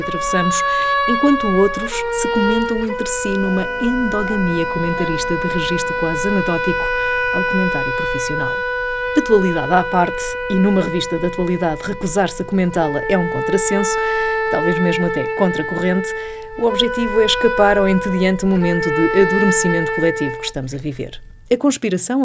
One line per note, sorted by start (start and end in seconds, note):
0.00 1.90 C#5
1.90 2.87 A#4
2.88 12.80 B4
12.80 16.67 A4
16.67 18.60 B4
18.60 20.53 A4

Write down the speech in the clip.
atravessamos, enquanto outros se comentam entre si numa endogamia comentarista de registro quase anedótico ao comentário profissional. Atualidade à parte, e numa revista de atualidade recusar-se a comentá-la é um contrassenso, talvez mesmo até contracorrente, o objetivo é escapar ao entediante momento de adormecimento coletivo que estamos a viver. A conspiração